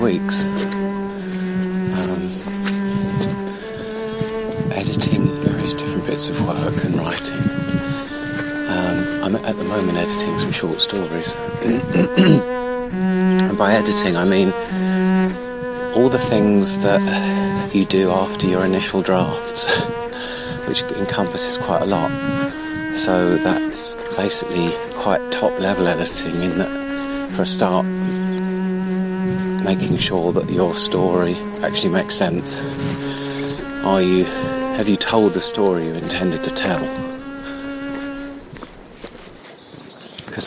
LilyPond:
\new Staff \with { instrumentName = "cello" } { \time 4/4 \tempo 4 = 50 g4 fis4 g4 a4 | d2 cis'8. d'4 gis16~ | gis8. ais4 b4 fis8 gis8 ais16~ | ais16 fis8 b4 g4 gis4 ais16~ |
ais8. b4. cis'8 dis'4 ais16~ | ais8. b4 cis'4 fis4~ fis16~ | fis4 gis2 cis4 | cis'8 c'8 ais4 c'4 cis'4 | }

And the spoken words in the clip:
weeks. Um, editing various different bits of work and writing. Um, I'm at the moment editing some short stories. and by editing, I mean all the things that you do after your initial drafts, which encompasses quite a lot. So that's basically quite top level editing in that for a start making sure that your story actually makes sense. Are you have you told the story you intended to tell? Because